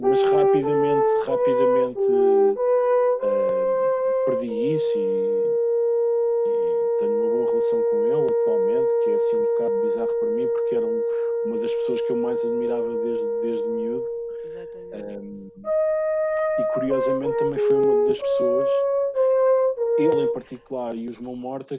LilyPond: \new Staff \with { instrumentName = "horn" } { \time 4/4 \tempo 4 = 94 g'4 a'4 b'4 g'4 | b'4 c''2 ais'4~ | ais'1~ | ais'1~ |
ais'1~ | ais'1~ | ais'8 dis''2 c''8 ais'8 gis'8~ | gis'8 cis''4. c''4 ais'4 | }